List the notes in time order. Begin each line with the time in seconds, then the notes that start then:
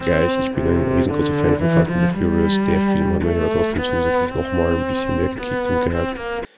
0.00 C4
0.55 C3
1.08 D3
1.60 E3
1.88 F3
2.13 G3
3.22 A3
3.77 B3
4.29 C4
5.37 B3
5.92 C4
6.16 A#3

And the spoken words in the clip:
gleich, ich bin ein riesengroßer Fan von Fast and the Furious. Der Film hat mich aber trotzdem zusätzlich nochmal ein bisschen mehr gekickt und gehypt.